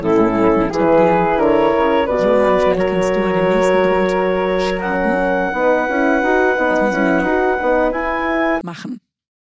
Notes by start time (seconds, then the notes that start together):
0.00 A2 C#4 E4 A4
0.69 E3 E4 G#4 B4
1.36 D3 A#4 C#5
1.76 C#3
2.06 B2 F#4 B4 D5
2.75 F#3 A#4 C#5
4.80 C#4 F#5
5.52 B3 D#4 B4
5.88 C#4 E4
6.22 D#4 F#4
6.55 B3 D#4
6.91 C#4 E4
7.22 D#4 F#4
7.59 B3 D#4
7.91 E4 G#5